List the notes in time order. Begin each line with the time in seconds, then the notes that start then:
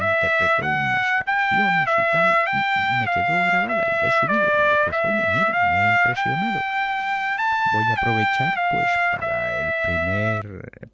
0.00 E5
0.62 F#5
1.26 G5
1.86 E5
2.46 G5
3.06 F5
3.68 E5
4.27 D5
4.91 E5
5.52 F5
6.16 G5
7.37 A5
7.96 G5
8.56 F5
9.20 E5